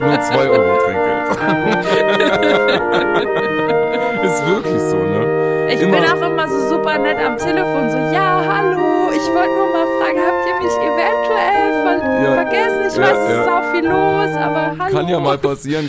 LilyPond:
<<
  \new Staff \with { instrumentName = "trumpet" } { \time 4/4 \tempo 4 = 130 f''2. g''4 | dis''4 f''4 ais'4 dis''4 | f''2 dis''2~ | dis''2. f''4 |
g''2. ais''4~ | ais''2 a''4 ais''4~ | ais''4 g''4 gis''4 g''4 | f''2 g''2 | }
  \new Staff \with { instrumentName = "horn" } { \time 4/4 ais'4 c''4 ais'2~ | ais'4 c''4 f'4 ais'4~ | ais'8 b'8 ais'8 gis'8 fis'4 g'4~ | g'2 ais'4 c''8 ais'8~ |
ais'2. dis''8 cis''8 | c''2. d''4~ | d''4 ais'4 c''4 g'4 | c''4 ais'2. | }
  \new Staff \with { instrumentName = "trombone" } { \time 4/4 d'4 c'8 f'8 d'4 dis'8 d'8 | dis'2 d'4 dis'4~ | dis'4 d'4 ais2~ | ais2 dis'4. d'8 |
dis'2~ dis'8 f'8 g'4~ | g'2 f'2~ | f'4 dis'2.~ | dis'4 d'4 dis'4 d'4 | }
  \new Staff \with { instrumentName = "tuba" } { \time 4/4 ais4 a4 ais4 dis8 f8 | g4 gis4 ais8 gis8 g8 dis8 | ais2 dis2~ | dis2 g4 gis8 ais8 |
dis2. dis'4 | e'2 f'4 ais4~ | ais4 dis'8 d'8 c'4 ais4 | gis4 ais4 dis2 | }
>>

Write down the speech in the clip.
nur zwei Euro Trinkgeld. Ist wirklich so, ne? Ich Immer- bin auch immer so super nett am Telefon, so, ja, hallo, ich wollte nur mal fragen, habt ihr mich eventuell ver Ja. vergessen? Ich Ja, weiß, es ja. ist auch viel los, aber hallo. Kann ja mal passieren,